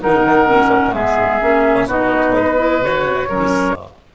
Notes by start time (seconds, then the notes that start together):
0.00 D#3 D#4 A#4 F#5
0.46 C#4
0.93 G#3 B3 G#4 E5
1.41 A#3 C#4
1.87 B3 D#4 F#4 D#5
2.35 B4
2.57 E4
2.82 F#4 C#5
3.28 F#3 C#4 A#4